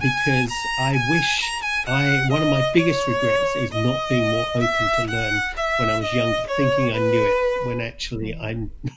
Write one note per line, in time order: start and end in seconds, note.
0.00 0.46 G#5
0.49 0.93 A#5
0.93 1.39 G#5
1.40 1.62 A#5
1.62 1.85 G#5
1.86 2.29 F#5
2.29 2.75 D#5
2.77 3.69 C#5
3.71 4.60 D#5
4.60 5.06 E5
5.07 5.54 F#5
5.56 6.01 E5
6.01 6.47 D#5
6.47 6.93 C#5
6.93 7.85 B4